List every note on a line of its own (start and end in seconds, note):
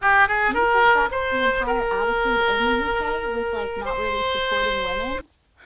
0.01 0.28 G4
0.28 0.54 G#4
0.54 1.09 A#4
1.11 1.66 C5
1.66 3.85 A#4
3.85 5.21 C5